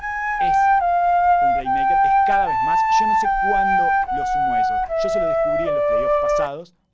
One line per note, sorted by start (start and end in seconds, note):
0.00 0.39 G#5
0.39 0.80 G5
0.80 1.61 F5
1.64 2.45 G5
2.45 3.24 A5
3.24 4.05 G5
4.05 4.86 F#5
4.88 5.65 E5
5.65 6.46 D5